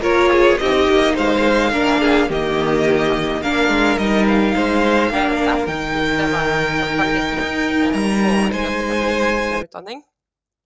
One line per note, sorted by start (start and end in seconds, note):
0.00 0.57 A#3
0.00 0.58 F4
0.00 0.29 A#4
0.00 0.57 C#5
0.31 0.59 G#4
0.57 0.87 C4
0.57 1.73 D#4
0.57 1.14 G4
0.57 1.14 D#5
0.89 1.17 A#3
1.14 1.72 G#3
1.14 1.71 C5
1.14 2.30 F5
1.72 2.29 A#3
1.72 2.29 D4
1.72 2.00 A#4
2.00 2.28 G#4
2.28 3.41 D#3
2.28 3.42 A#3
2.28 3.41 G4
2.28 3.42 D#5
3.41 3.68 A#3
3.41 4.00 D4
3.41 4.55 A#4
3.41 3.97 F5
3.68 3.96 G#3
3.97 4.54 G3
3.97 5.12 D#4
3.97 4.26 D#5
4.27 5.66 F5
4.55 5.10 G#3
4.55 5.11 C5
5.10 5.67 A#3
5.10 5.68 D4
5.10 8.50 A#4
5.66 7.36 D#3
5.66 9.63 D#4
5.66 7.92 G5
7.41 7.93 D#4
7.92 8.50 G3
7.92 8.49 A#5
8.50 9.63 G#3
8.50 9.63 C5
8.50 9.63 G#5